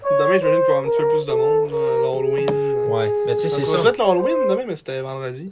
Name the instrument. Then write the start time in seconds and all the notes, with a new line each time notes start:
horn
0.02 C#5
0.41 C5
0.84 A#4
1.27 A4
1.70 A#4
2.11 G#4
4.01 C#5
4.18 C5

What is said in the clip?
Demain, j'imagine qu'il va y avoir un petit peu plus de monde, là, l'Halloween. ouais. Mais tu sais, c'est ça va ça. être l'Halloween demain, mais c'était vendredi.